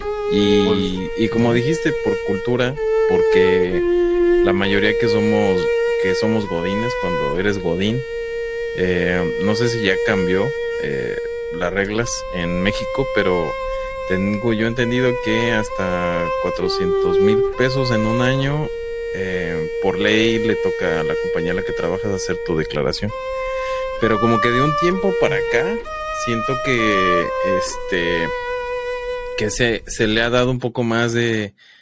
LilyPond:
\new Staff \with { instrumentName = "viola" } { \time 4/4 \tempo 4 = 65 gis'4 ais'2 a'4 | f'4 ais'2 b'4 | ais'1~ | ais'4 c''2. |
b'4 c''4 g'4 c''4 | ais'1~ | ais'4 c''4 d''4 ais'4 | dis''4 d''8 c''8 b'2 | }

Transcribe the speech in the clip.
Y, pues, y como dijiste, por cultura, porque la mayoría que somos, que somos godines, cuando eres godín, eh, no sé si ya cambió eh, las reglas en México, pero tengo yo entendido que hasta 400 mil pesos en un año, eh, por ley le toca a la compañía a la que trabajas hacer tu declaración. Pero como que de un tiempo para acá, siento que este que se, se le ha dado un poco más de,